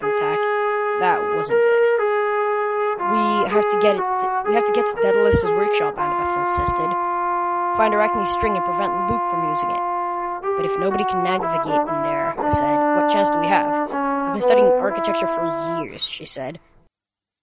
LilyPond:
\new Staff \with { instrumentName = "trombone" } { \time 4/4 \tempo 4 = 121 gis'2. ais'4 | gis'2 f'4 gis'4 | fis'4 gis'4 ais'4 gis'4 | f'1~ |
f'1~ | f'4 g'4 fis'4 e'8 d'8 | e'4 d'2. | cis'4 b4 e'2 | }